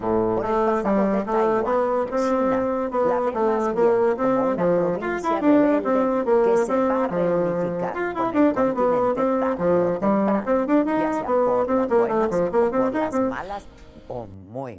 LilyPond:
\new Staff \with { instrumentName = "bassoon" } { \time 4/4 \tempo 4 = 144 a,4 a4 g4 a4 | b4 c'2 b4 | a4 ais4 c'4 f4 | f'8 e'8 d'4 c'4 ais4 |
c'4 f2 f'8 e'8 | d'8 c'8 b4 c'4 f4 | g4 c'8 d'8 dis'4 b4 | c'8 ais8 a8 f8 ais8 c'8 dis'8 c'8 | }